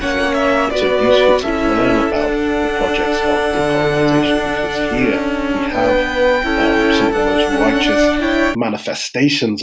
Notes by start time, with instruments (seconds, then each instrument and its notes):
0.00 cello A#3, viola C#4, violin C#5 F#5
0.34 violin E5
0.69 cello B3, viola F#4, violin B4 D5
1.42 cello C#4, viola E4, violin A4 E5
2.10 cello D4, viola D4, violin F#5
3.57 cello D3
4.25 cello D4
5.00 cello C#4
5.70 cello B3, violin B4 G5
6.43 cello C#4, viola E4, violin A4
7.11 cello D4, viola D4, violin F#5
7.50 viola C#4
7.84 viola D4, violin D5
8.19 viola E4, violin C#5 G5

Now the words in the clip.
think it's so useful to learn about the projects of decolonization, because here we have um, some of the most righteous manifestations